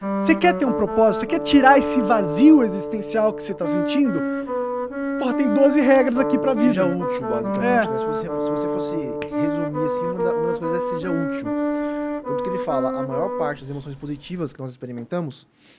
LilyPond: \new Staff \with { instrumentName = "bassoon" } { \time 4/4 \tempo 4 = 142 g4 fis8 d8 a4 d4~ | d1~ | d8 d'4 cis'4 b4 cis'8~ | cis'8 d'2 d4 d'8 |
cis'8 b8 a8 g4 a4 d8~ | d2 d'4 b4 | ais4 b4 cis'4 d'4~ | d'4 b4 c'4 b4 | }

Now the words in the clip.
você quer ter um propósito? Você quer tirar esse vazio existencial que você tá sentindo? Porra, tem 12 regras aqui pra vida. Seja útil, basicamente, É. né? Se você, se você fosse resumir, assim, uma, da- uma das coisas é seja útil. Tanto que ele fala, a maior parte das emoções positivas que nós experimentamos,